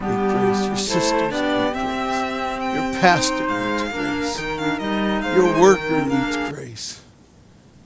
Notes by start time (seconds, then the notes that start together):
0.00 G3 B3 D4 G4
0.87 A3 E4 A4 C5
1.28 B3 D4 G4 D5
1.72 C4 E5
2.60 G5
3.01 D#4 C5
3.48 G#3 F5
3.90 A#3 D4 A#4
4.33 D#3 D#4 G5
4.57 D4 F5
4.79 G3 D#4 D#5
5.21 G#3 C5 F5
5.45 G5
5.54 G#5
5.62 D#3 A#4 G5
5.87 C4
6.07 A#3 D4 F5
6.28 G#4